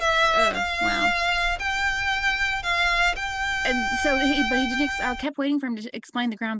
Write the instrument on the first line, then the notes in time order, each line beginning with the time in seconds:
violin
0.00 E5
0.54 F5
1.59 G5
2.63 F5
3.15 G5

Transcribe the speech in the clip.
uh, wow. And so he, but he didn't, I kept waiting for him to explain the ground